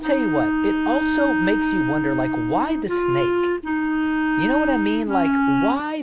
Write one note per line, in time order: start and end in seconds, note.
0.00 2.87 D#4
2.87 3.59 F4
3.63 5.06 D#4
5.06 5.78 C#4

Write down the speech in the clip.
tell you what, it also makes you wonder like why the snake? You know what I mean? Like, why